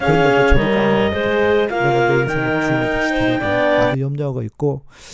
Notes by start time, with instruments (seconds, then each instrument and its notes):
0.00 cello C#4, horn G#4, clarinet C#5 F5
0.55 cello G3, horn A#4, clarinet D#5
1.12 cello G#3, horn G#4, clarinet C5
1.69 cello A#3, horn F4, clarinet A#4 F5
2.26 cello D#3, horn D#4, clarinet G5
2.82 cello D#4
3.10 clarinet C5
3.39 cello B3, horn D4, clarinet D5